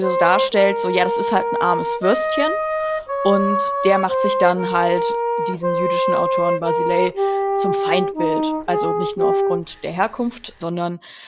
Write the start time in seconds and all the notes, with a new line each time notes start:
0.00 C5
0.51 A#4
2.00 D#5
3.06 C#5
4.07 C5
4.54 A#4
5.61 C5
6.60 A#4
7.12 G4
8.12 D#4
8.66 G#4
9.13 G4